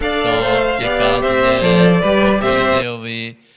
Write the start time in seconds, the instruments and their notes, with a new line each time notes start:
0.00 cello D4, viola A4, violin D5 F5
0.40 cello A3, violin C5
0.81 cello B3, viola G4, violin D5
1.20 cello C4, violin C5 E5
1.61 cello F3, viola A4, violin D5
2.00 cello G3, viola G4, violin B4
2.41 cello C4, violin C5 E5